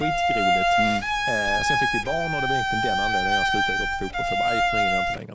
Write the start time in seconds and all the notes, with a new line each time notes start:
0.00 F5
1.01 G#5
2.05 G5
4.13 F5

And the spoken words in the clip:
Skitroligt. Eh, sen fick vi barn och det var egentligen den anledningen jag slutade gå på fotboll. För jag bara, "Aj, nu hinner jag inte längre.